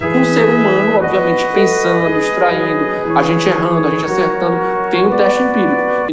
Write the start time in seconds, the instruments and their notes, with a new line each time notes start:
0.00 tuba E3, trombone G#4, horn B4, trumpet E5
0.99 tuba B3, trombone F#4, trumpet D#5
1.52 tuba A3
2.03 tuba G#3, trombone G#4
2.51 tuba F#3
3.04 tuba E3, trumpet C#5
4.06 tuba F#3, trombone F#4, horn A#4
5.05 tuba B3, horn B4, trumpet D5